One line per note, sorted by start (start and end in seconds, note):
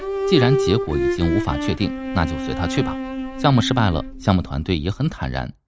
0.00 0.87 G4
0.91 1.18 F4
1.18 1.47 E4
1.49 1.78 D4
1.79 4.12 C4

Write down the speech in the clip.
既然结果已经无法确定，那就随他去吧。项目失败了，项目团队也很坦然，